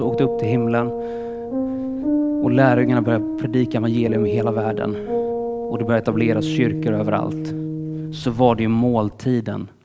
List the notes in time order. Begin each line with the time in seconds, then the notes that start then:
0.00 A#3
1.50 C4
2.02 D4
3.02 D#4
4.05 G#3
5.06 A#3
6.09 D#3